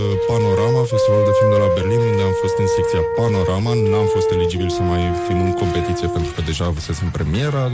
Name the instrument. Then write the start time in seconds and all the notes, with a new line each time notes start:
horn
0.00 A#4
0.89 C5
1.79 A#4
3.64 A4
4.54 F4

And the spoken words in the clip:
Panorama, festivalul de film de la Berlin, unde am fost în secția Panorama. N-am fost eligibil să mai fim în competiție pentru că deja avusesem premiera.